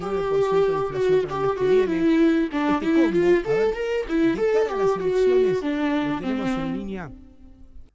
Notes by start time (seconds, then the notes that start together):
0.00 G4
0.93 F#4
1.29 G4
1.56 F#4
1.86 E4
2.51 D4
2.82 E4
3.12 F4
3.44 A4
3.74 A#4
4.08 E4
4.37 A4
4.68 G4
4.99 F#4
5.61 D4
6.22 C4